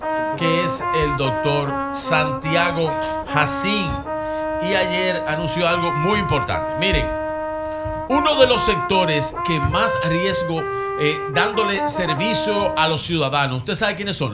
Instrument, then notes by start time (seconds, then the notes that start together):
trombone
0.01 D#4
0.39 C4
0.80 F4
1.24 D#4
1.66 C#4
2.03 C4
2.42 C#4
2.86 D#4
3.27 C#4
4.05 D#4
5.68 F4
6.52 D#4
8.10 F4
8.31 D#4
8.52 F4
8.92 D#4
9.35 F4
9.71 C5
10.56 G4
11.33 G#4
11.53 F4
11.76 D4
11.94 D#4
12.06 F4
12.17 D#4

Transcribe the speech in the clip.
que es el doctor Santiago Jacín y ayer anunció algo muy importante. Miren, uno de los sectores que más riesgo eh, dándole servicio a los ciudadanos, ¿usted sabe quiénes son?